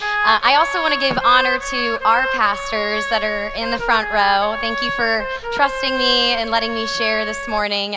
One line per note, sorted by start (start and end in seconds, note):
0.00 0.39 G#4
0.41 1.19 C#5
1.19 1.59 C5
1.59 1.99 C#5
2.00 2.40 C5
2.40 3.60 C#5
3.61 3.79 C5
3.79 3.99 A#4
4.00 4.40 G#4
4.40 5.19 C#5
5.19 5.39 C5
5.42 5.60 A#4
5.60 6.40 C5
6.42 7.62 C#5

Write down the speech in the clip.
Uh, I also want to give honor to our pastors that are in the front row. Thank you for trusting me and letting me share this morning.